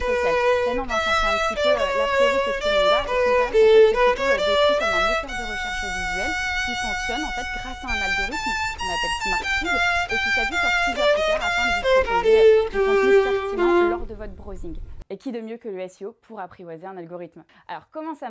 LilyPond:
\new Staff \with { instrumentName = "violin" } { \time 4/4 \tempo 4 = 137 b'2 e''4. d''8 | cis''2 d''4 b'4 | a'4 b'8 cis''8 d''4 e''4 | fis''1~ |
fis''2 g''4 a''4 | ais''4 a''8 g''8 f''4 g''4 | f''4 d''8 dis''8 f''4 c''8 ais'8 | a'4 g'2 f'4 | }